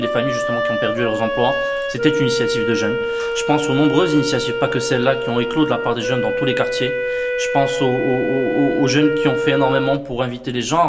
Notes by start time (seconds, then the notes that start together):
0.00 D5
0.96 C#5
1.96 A#4
6.00 B4
8.97 A#4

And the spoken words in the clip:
les familles justement qui ont perdu leurs emplois. C'était une initiative de jeunes. Je pense aux nombreuses initiatives, pas que celles-là, qui ont éclos de la part des jeunes dans tous les quartiers. Je pense aux, aux, aux, jeunes qui ont fait énormément pour inviter les gens à